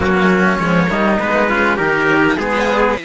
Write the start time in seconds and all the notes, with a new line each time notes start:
0.00 F#3 A#3 C#4 F#4
0.58 F3 G#3 C#5
0.89 G3 A#3 D#4
1.19 G#3 B3 B4
1.49 C#4 F4
1.76 D#3 D#4 G4 A#4
2.37 G#3 B3 G#4